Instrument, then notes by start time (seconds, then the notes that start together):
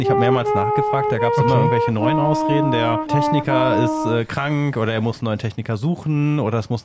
saxophone
0.00 G4
0.40 G#4
1.15 A#4
1.95 D#4
3.06 D4
3.44 D#4